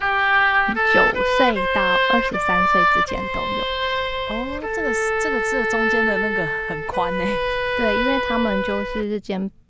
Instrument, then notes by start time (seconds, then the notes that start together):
oboe
0.00 G4
0.75 A4
1.14 B4
1.55 C5
2.33 D5
3.07 C5
4.62 A4
6.92 B4